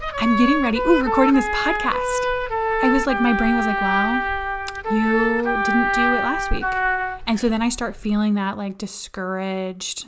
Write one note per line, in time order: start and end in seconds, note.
0.00 0.12 D#5
0.12 0.71 C#5
0.74 1.03 B4
1.05 1.32 A4
1.32 1.91 G#4
1.91 2.49 B4
2.49 3.07 A4
3.07 4.83 G4
4.84 5.43 A4
5.44 6.60 G4
6.60 7.19 F#4